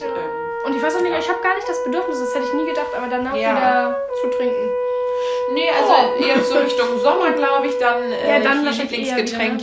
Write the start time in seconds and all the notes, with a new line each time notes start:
0.00 A#4
1.63 B4
3.29 C#5
4.08 B4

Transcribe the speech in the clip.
Ja. Ähm, und ich weiß auch nicht, ja. ich habe gar nicht das Bedürfnis, das hätte ich nie gedacht, aber danach ja. wieder zu trinken. Nee, also oh. jetzt so Richtung Sommer, glaube ich, dann, äh, ja, dann Lieblingsgetränk ne?